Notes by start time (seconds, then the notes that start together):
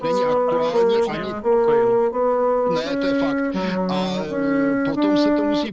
0.00 B3
0.71 A#3
1.06 G#3
1.43 A#3
2.11 B3
2.83 C#4
3.53 F#3
4.30 C#4
4.94 D4